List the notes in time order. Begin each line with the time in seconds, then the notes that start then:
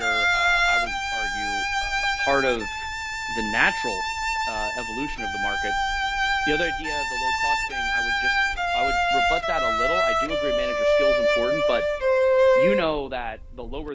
0.00 F5
0.86 G5
2.59 A5
5.17 G5
6.83 A5
7.69 G5
8.56 F5
9.42 E5
10.29 D5
12.00 C5